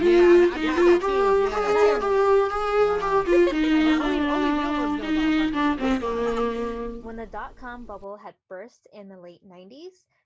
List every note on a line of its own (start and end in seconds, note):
0.00 0.50 F4
0.55 0.75 D#4
0.75 1.00 F4
1.01 1.51 G4
1.51 2.01 G#4
2.01 2.50 G4
2.50 3.00 G#4
3.00 3.25 G4
3.26 3.51 F4
3.51 4.00 D#4
4.00 5.00 D4
5.02 5.52 D#4
5.52 5.77 D4
5.78 6.00 C4
6.00 7.00 A#3